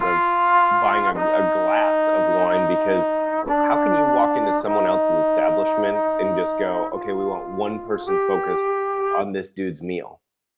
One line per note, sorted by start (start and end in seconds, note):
0.00 1.14 F4
1.15 3.46 D#4
3.48 4.64 D4
4.64 6.91 D#4
6.91 8.06 F4
8.06 9.22 G4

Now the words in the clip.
the buying a, a glass of wine because how can you walk into someone else's establishment and just go, okay, we want one person focused on this dude's meal?